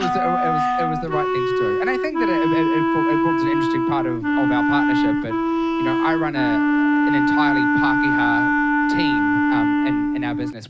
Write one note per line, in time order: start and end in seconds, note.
0.00 1.05 B3
1.07 2.11 F#4
2.11 4.20 E4
4.20 5.25 D4
5.26 6.31 E4
6.31 10.52 D4